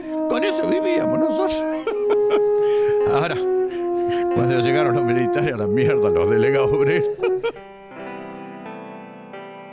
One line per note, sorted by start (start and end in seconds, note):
0.00 1.85 D#4
1.87 3.26 G#4
3.27 3.70 F#4
3.70 5.54 F4
5.55 7.17 G#4
7.18 7.41 F#4